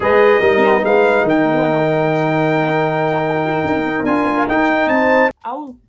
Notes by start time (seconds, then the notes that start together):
0.00 G#3 G#4 B4 D#5
0.40 G3 D#4 A#4
0.84 G#3 B4 F5
1.23 D#3 A#4 G5
3.66 D#4
4.04 D4 F4 G#5
4.47 D#4 G5
4.88 C4 C5 A5